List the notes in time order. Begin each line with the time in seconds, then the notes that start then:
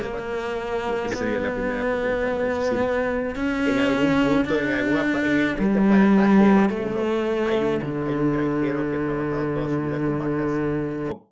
0.00 A#3
1.14 B3
3.35 C#4
4.44 D4
5.58 G3
6.69 A3
7.81 D3